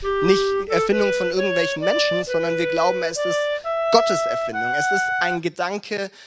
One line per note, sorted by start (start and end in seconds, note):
0.02 0.67 G4
0.67 0.90 A4
0.90 1.35 B4
1.36 1.80 C#5
1.80 2.25 D5
2.27 3.15 B4
3.15 3.60 D5
3.63 4.52 E5
4.52 5.38 F#5